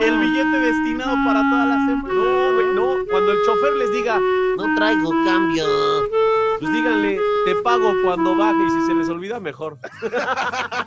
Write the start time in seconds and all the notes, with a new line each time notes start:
0.00 D#4
1.03 C#4
2.05 F#4
3.05 G#4
4.08 F#4
4.58 D#4
5.06 E4
5.60 G#4
6.09 A4
6.60 D#4
7.13 G#4
7.64 F#4
8.14 E4